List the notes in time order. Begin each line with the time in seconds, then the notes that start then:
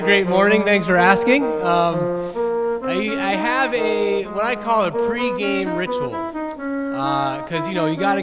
0.00 D#3
0.24 F3
0.46 G3
0.73 G#3
0.95 A#3
1.37 D#3
1.90 F3
2.33 A#3
2.80 C4
3.06 C#4
3.31 D#4
3.74 D#3
4.23 G#3
4.92 A#3
5.16 B3
5.39 C#4
5.64 D#4
5.85 B3
6.11 E4
6.33 D#4
6.56 C#4
7.02 D#4
7.52 E4
7.73 D#4
7.96 C#4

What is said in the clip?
great morning. Thanks for asking. Um, I, I have a what I call a pre-game ritual because uh, you know you got to